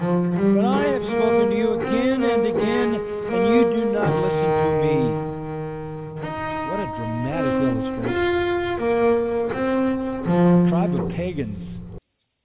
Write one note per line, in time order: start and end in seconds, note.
0.00 0.37 F3
0.37 0.73 G3
0.75 1.08 G#3
1.08 1.81 A#3
1.83 2.19 C4
2.19 2.55 A#3
2.58 3.29 G#3
3.29 4.02 A#3
4.05 6.23 D#3
6.23 7.30 D#4
7.30 8.04 C4
8.07 8.78 F4
8.78 9.51 A#3
9.52 10.25 C4
10.25 10.98 F3